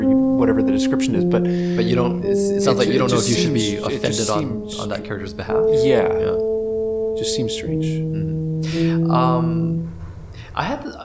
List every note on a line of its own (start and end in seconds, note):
0.00 1.09 C4
1.12 2.21 F3
2.22 3.30 G3
3.30 5.47 G#3
5.47 7.64 A3
7.64 8.72 D#3
8.72 9.81 E3